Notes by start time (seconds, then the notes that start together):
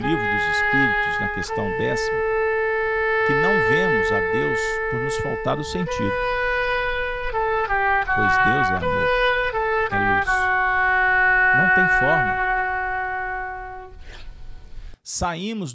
0.00 G#4
1.48 A4
5.86 B4
7.32 A4
7.68 G4
8.06 F#4
8.81 B4
9.53 A4
9.90 G4
10.25 F#4